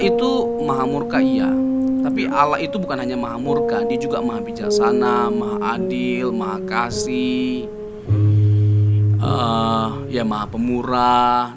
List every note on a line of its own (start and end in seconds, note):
0.00 1.12 A#3
1.12 2.27 C4
2.27 3.42 C#4
3.45 4.60 A#3
4.60 5.75 G#3
5.75 6.90 F#3
6.90 8.06 G#3
8.07 9.23 G#2
9.24 10.40 C#3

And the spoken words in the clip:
itu maha murka iya, tapi Allah itu bukan hanya maha murka, dia juga maha bijaksana, maha adil, maha kasih, eh, ya maha pemurah